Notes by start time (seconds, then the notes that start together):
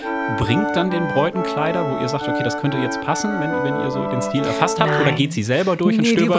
0.00 C#4 E4 A4 G5
0.45 D4 F#5
0.87 G3 B4 G5
1.30 A3 C#4 A4 E5
2.18 D4 F#5
2.62 C#4 E4 G5
3.04 D4 F#5
3.28 C#4
3.48 B3 B4
3.69 A3
3.91 G3 E5
4.32 A3 C#4 A4
4.76 D3 F#4 D5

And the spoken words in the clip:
bringt dann den Bräuten Kleider, wo ihr sagt, okay, das könnte jetzt passen, wenn, wenn ihr so den Stil erfasst habt? Nein. Oder geht sie selber durch und nee, die stöbert?